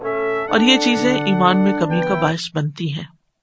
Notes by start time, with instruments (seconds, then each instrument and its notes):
0.00 tuba A3, trombone C#4, horn A4, trumpet E5
0.47 tuba D4, trombone D4, trumpet F#5
0.95 tuba D3
1.41 tuba D4
1.87 tuba B3, horn B4, trumpet G5
2.08 trombone E4
2.22 tuba C#4